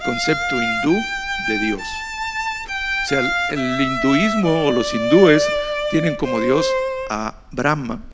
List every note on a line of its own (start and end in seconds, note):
0.00 0.87 F5
0.87 1.76 G5
1.78 2.66 A5
2.68 3.08 G5
3.08 3.52 F5
3.55 4.43 E5
4.43 6.20 D5
6.23 7.11 C5